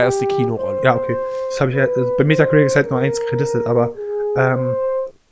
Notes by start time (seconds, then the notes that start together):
0.00 G4
0.56 C5
1.71 B4
2.26 C5
2.83 A#4
3.94 G#4
4.51 C5